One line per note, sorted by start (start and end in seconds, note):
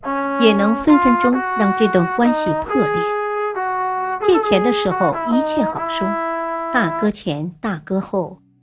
0.04 0.88 C#4
0.88 1.32 F4
1.33 2.22 F#4
2.22 2.66 D#4
2.69 3.55 G#4
3.55 4.20 F#4
4.20 4.32 G#4
4.33 4.44 A4
4.44 4.88 G#4
4.90 5.12 F#4
5.13 5.31 E4
5.31 5.75 D#4
5.76 7.09 E4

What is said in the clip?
也能分分钟让这段关系破裂。借钱的时候一切好说，大哥前大哥后；